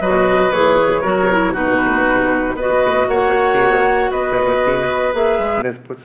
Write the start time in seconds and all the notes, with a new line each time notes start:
0.00 F#3 F#4 B4 D#5
0.51 E3 G#4 C#5
1.01 F#3 F#4 A#4
1.31 E4
1.52 B2 D#4 F#4 B4
2.54 B3 F#4 B4 D#5
3.08 A#3 C#5 F#5
4.10 B3 B4 D#5
5.12 A#3 G#4 E5
5.38 G#3